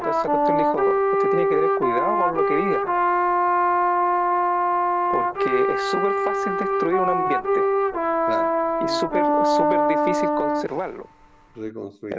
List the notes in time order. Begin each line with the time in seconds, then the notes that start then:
0.00 E4
0.26 D4
0.76 G4
1.81 F4
2.35 G4
2.86 F4
5.35 G4
6.91 F#4
7.43 G4
7.93 E4
9.10 D4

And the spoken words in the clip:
toda esa cuestión, le dijo, usted tiene que tener cuidado con lo que diga. Porque es súper fácil destruir un ambiente. Claro. Y súper súper difícil conservarlo. Reconstruirlo.